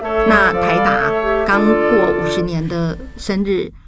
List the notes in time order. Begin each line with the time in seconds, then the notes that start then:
0.00 A3 A4 C#5 E5
0.25 G3
0.51 F3 D5 F5
0.74 G3
0.98 A3 C#5 E5
1.22 G4
1.48 D3 F4 A4 D5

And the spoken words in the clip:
那台达刚过五十年的生日。